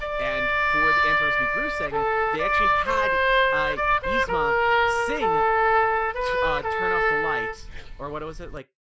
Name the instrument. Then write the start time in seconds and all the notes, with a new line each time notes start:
oboe
0.00 D5
1.91 A4
2.38 D5
2.85 C5
3.76 D5
4.02 C5
4.28 A#4
5.20 A4
6.14 B4
6.63 A4